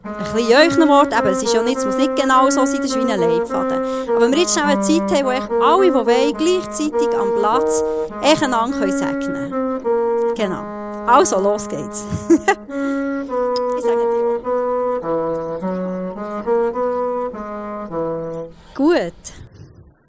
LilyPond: \new Staff \with { instrumentName = "bassoon" } { \time 4/4 \tempo 4 = 104 gis4 cis'4 c'8 ais8 c'4 | cis'4 c'8 ais8 c'4 ais8 gis8 | g4 gis8 ais8 c'8 ais8 gis4 | ais4 dis4 gis4 cis'4~ |
cis'8 c'8 ais4 gis2~ | gis2 cis'4 b4 | ais4 b4 e4 fis4 | gis8 ais8 b4 gis4 e4 | }